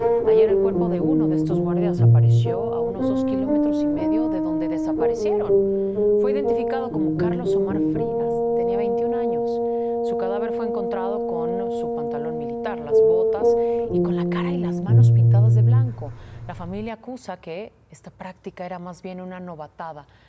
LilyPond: \new Staff \with { instrumentName = "tuba" } { \time 4/4 \tempo 4 = 121 ais8 a8 g8 f8 dis4 f4 | ais,4 ais4 c'4 d'4 | dis'2 ais8 gis8 g4 | gis4 ais4 dis8 f8 g8 dis8 |
ais1~ | ais1~ | ais2 a4 ais4 | f2 ais,2 | }